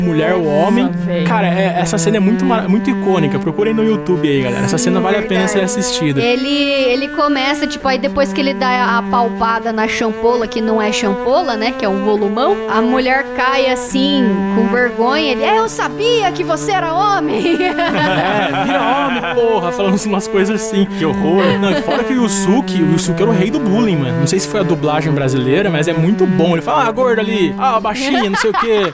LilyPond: \new Staff \with { instrumentName = "cello" } { \time 4/4 \tempo 4 = 69 a8 g8 f4 e8 fis8 g4 | d4 g8 a8 b4 cis'4 | d'4 g2 a4 | b4 c'4 a4 b4 |
g4 a4 d2 | d'4 cis'4 b4 a4 | g4 a8 g8 fis8 e8 d8 e8 | d8 cis8 d8 e8 fis8 d8 g4 | }